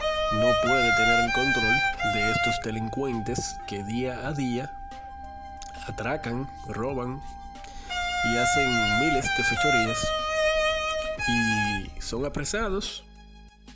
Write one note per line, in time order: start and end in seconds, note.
0.00 0.66 D#5
0.66 1.27 F5
1.27 1.93 G5
1.98 2.63 F5
2.63 7.89 G5
7.89 9.21 F5
9.23 9.56 G5
9.56 9.86 F5
9.86 11.18 D#5
11.18 11.84 G#5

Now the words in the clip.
no puede tener el control de estos delincuentes que día a día atracan, roban y hacen miles de fechorías y son apresados